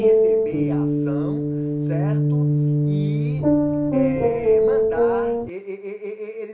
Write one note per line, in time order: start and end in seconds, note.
0.00 0.51 A3
0.51 3.38 D3
3.42 3.91 D4
3.91 4.17 C4
4.20 4.43 A#3
4.43 4.95 A3
4.95 5.47 A#3